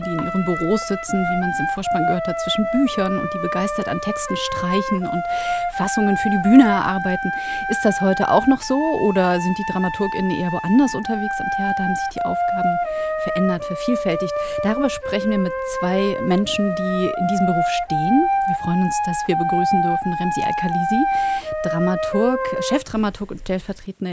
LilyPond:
\new Staff \with { instrumentName = "flute" } { \time 4/4 \tempo 4 = 84 e''4. f''8 g''8 f''8 e''4 | d''2 c''4 f''4 | g''4 f''8 g''2~ g''8 | a''2.~ a''8 g''8~ |
g''4 f''4 dis''4 d''4~ | d''4 c''2 dis''4 | f''4 g''4 gis''4 g''4 | gis''4 g''4 dis''4 c''4 | }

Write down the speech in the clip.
die in ihren Büros sitzen, wie man es im Vorspann gehört hat, zwischen Büchern und die begeistert an Texten streichen und Fassungen für die Bühne erarbeiten. Ist das heute auch noch so oder sind die DramaturgInnen eher woanders unterwegs am Theater? Haben sich die Aufgaben verändert, vervielfältigt? Darüber sprechen wir mit zwei Menschen, die in diesem Beruf stehen. Wir freuen uns, dass wir begrüßen dürfen Remsi Al-Khalisi, Dramaturg, Chefdramaturg und stellvertretender